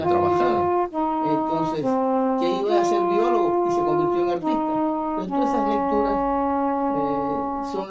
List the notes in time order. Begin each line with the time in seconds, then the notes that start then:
0.00 F4
0.89 D#4
1.78 C4
2.64 F4
4.38 D#4
5.24 C#4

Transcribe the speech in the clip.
las condiciones. Entonces, que iba a ser biólogo y se convirtió en artista. Entonces todas esas lecturas eh, son